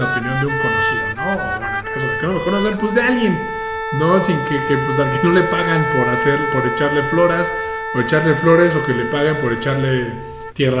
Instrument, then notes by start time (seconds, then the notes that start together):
oboe
0.00 F#4
0.21 G4
0.47 A4
1.16 G4
1.37 F#4
1.60 G4
1.82 A4
2.29 B4
2.76 A4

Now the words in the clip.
la opinión de un conocido, ¿no? O bueno, en caso de que no me conocen, pues de alguien, ¿no? Sin que, que pues al que no le pagan por hacer, por echarle flores, o echarle flores, o que le paguen por echarle tierra